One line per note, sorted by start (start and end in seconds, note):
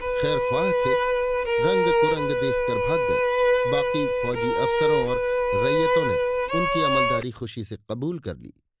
0.00 1.45 B4
1.45 2.16 A#4
2.16 4.33 B4
4.34 5.06 A#4
5.07 6.48 B4
6.48 7.21 C#5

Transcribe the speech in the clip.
खैरख्वाह थे रंग कुरंग देखकर भाग गए। बाकी फौजी अफसरों और रैयतों ने उनकी अमलदारी खुशी से कबूल कर ली,